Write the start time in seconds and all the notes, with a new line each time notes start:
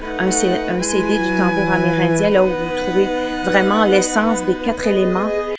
0.00 A3 D#4 B4 F#5
0.77 G#3 E4 G#5
1.18 F#3
1.55 E3
2.31 B3 D#4 F#5
4.82 G#4 D#5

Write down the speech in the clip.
un, CD du tambour amérindien, là où vous trouvez vraiment l'essence des quatre éléments.